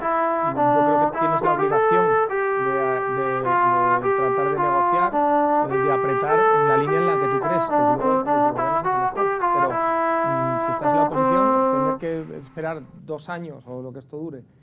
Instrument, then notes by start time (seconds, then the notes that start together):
trombone
0.00 E4
0.55 D4
1.13 E4
1.44 F4
1.58 G4
1.71 A4
2.29 G4
3.44 F4
4.02 G4
4.57 F4
5.12 D4
5.69 G4
6.28 A4
6.86 G4
7.42 E4
7.69 D4
8.00 C4
8.24 D4
8.57 E4
8.84 F#4
9.16 G4
9.40 F4
9.69 E4
10.82 D4
11.14 C4